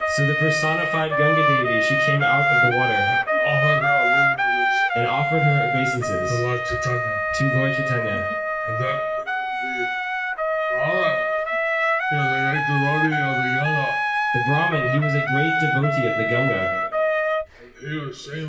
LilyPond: \new Staff \with { instrumentName = "trumpet" } { \time 4/4 \tempo 4 = 110 dis''2 d''4 dis''4 | f''4 g''4 dis''4 f''4 | g''4 f''2 dis''4~ | dis''1~ |
dis''4 fis''2 dis''4~ | dis''4 e''4 fis''4 gis''4 | fis''4 gis''2 dis''8 e''8 | fis''4 e''2 dis''4 | }